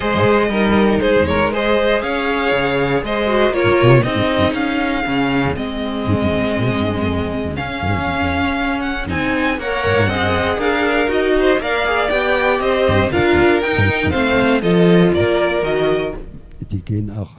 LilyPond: <<
  \new Staff \with { instrumentName = "violin" } { \time 4/4 \tempo 4 = 119 dis''2 c''8 cis''8 dis''4 | f''2 dis''4 cis''4 | dis''4 f''2 dis''4~ | dis''2. f''4~ |
f''4. fis''8 gis''4 fis''4~ | fis''4 f''4 dis''4 f''4 | g''4 dis''4 f''4 g''4 | f''4 dis''4 d''4 dis''4 | }
  \new Staff \with { instrumentName = "violin" } { \time 4/4 c''4 ais'4 gis'8 ais'8 c''4 | cis''2 c''4 ais'4 | gis'1~ | gis'1~ |
gis'2. cis''4 | dis''4 ais'4. c''8 d''4~ | d''4 c''4 ais'2 | c''4 a'4 ais'2 | }
  \new Staff \with { instrumentName = "viola" } { \time 4/4 gis'4 dis'2 gis'4~ | gis'2~ gis'8 fis'8 f'4 | dis'2 cis'4 c'4~ | c'2. cis'4~ |
cis'2 dis'4 ais'4 | gis'2 fis'4 ais'8 gis'8 | g'2 f'4 dis'4 | c'4 f'2 fis'4 | }
  \new Staff \with { instrumentName = "cello" } { \time 4/4 gis4 g4 gis2 | cis'4 cis4 gis4 ais4 | c'4 cis'4 cis4 gis4~ | gis2. cis'4~ |
cis'2 c'4 ais4 | c'4 d'4 dis'4 ais4 | b4 c'4 d'4 dis'4 | a4 f4 ais4 dis4 | }
>>